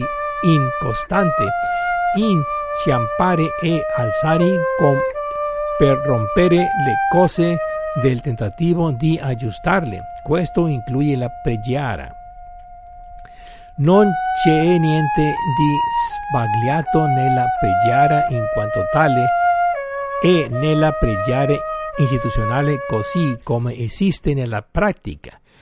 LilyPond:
\new Staff \with { instrumentName = "flute" } { \time 4/4 \tempo 4 = 82 d''4. dis''8 f''4 d''4~ | d''4 dis''4 c''4 d''4~ | d''4 g''4 dis''4 f''4~ | f''1~ |
f''2. fis''4 | gis''4 ais''4 gis''4 fis''4 | f''4 dis''4 f''4 cis''4 | dis''2 cis''2 | }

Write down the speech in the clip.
incostante, inciampare e alzare con, per rompere le cose del tentativo di aggiustarle. Questo incluye la preghiera. Non c'è niente di sbagliato nella preghiera in quanto tale e nella preghiera istituzionale così come esiste nella pratica.